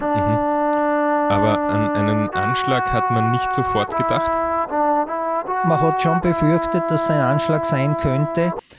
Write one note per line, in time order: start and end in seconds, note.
0.00 2.32 D4
2.32 3.88 F#4
3.90 4.68 E4
4.69 5.06 D4
5.06 5.45 E4
5.46 6.23 F#4
6.23 8.56 E4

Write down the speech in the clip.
Mhm. Aber an einen Anschlag hat man nicht sofort gedacht? Man hat schon befürchtet, dass es ein Anschlag sein könnte,